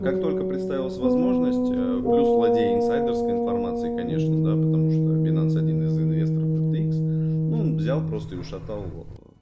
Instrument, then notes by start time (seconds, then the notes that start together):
tuba
0.00 F#3
1.01 B3
2.05 A#3
4.08 D#3